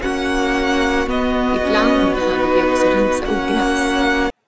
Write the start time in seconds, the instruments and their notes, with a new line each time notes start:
0.00 cello A#3, viola C#4, violin F#4 F#5
1.06 cello B3, viola B3, violin D#5
1.63 viola C#4
2.13 viola D#4, violin B4
3.25 cello A#3, viola C#4, violin F#5